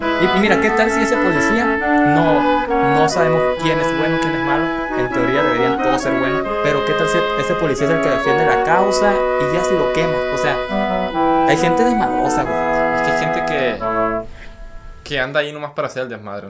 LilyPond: <<
  \new Staff \with { instrumentName = "flute" } { \time 4/4 \tempo 4 = 135 e''1 | fis''4 gis''4 fis''4 dis''4 | gis''1~ | gis''8 fis''4 e''8 dis''2~ |
dis''4. e''4 fis''4 dis''8~ | dis''1 | e''4 g''4 fis''2 | e''2. cis''4 | }
  \new Staff \with { instrumentName = "oboe" } { \time 4/4 b'4 a'2.~ | a'4 b'4 cis''4 b'4~ | b'2.~ b'8 e''8~ | e''4 dis''8 cis''4 c''4.~ |
c''4. cis''2 b'8~ | b'1~ | b'2.~ b'8 a'8 | gis'2. e'4 | }
  \new Staff \with { instrumentName = "clarinet" } { \time 4/4 e'8 b8 cis'8 b8 cis'8 d'8 e'8 cis'8 | d'2 cis'4 fis'4 | e'2. fis'8 e'8 | dis'8 cis'8 dis'8 e'8 fis'8 gis'4.~ |
gis'2~ gis'8 fis'4.~ | fis'1 | b4 e'2 dis'4 | b2. a4 | }
  \new Staff \with { instrumentName = "bassoon" } { \time 4/4 gis4 a4. b8 cis'8 a8 | d'4 b4 ais4 b4 | e2 e'4 dis'8 cis'8 | b8 ais8 c'8 cis'4 gis4.~ |
gis4. cis'4 ais4 b8~ | b1 | g8 fis8 e4 b4 b,4 | e2. a,4 | }
>>